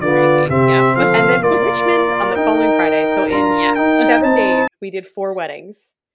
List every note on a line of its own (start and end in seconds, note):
0.00 0.47 D3
0.00 0.49 B3
0.00 0.47 F4
0.00 0.47 D5
0.47 0.96 C3
0.47 1.42 C4
0.47 0.94 G4
0.47 0.96 E5
0.95 1.41 F3
0.95 1.40 A4
0.95 1.42 F5
1.40 2.34 A#3
1.40 2.35 F4
1.40 4.21 A#4
1.40 2.35 D5
2.35 3.29 D#4
2.35 3.29 G5
3.29 3.77 D4
3.29 3.76 F4
3.29 3.75 A#5
3.75 4.68 D#4
3.75 4.23 D#4
3.75 4.21 G5
4.23 4.68 C4
4.23 4.68 C5
4.23 4.68 A5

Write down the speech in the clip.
Crazy. Yep. and then Richmond on the following Friday. So in yeah. seven days, we did four weddings.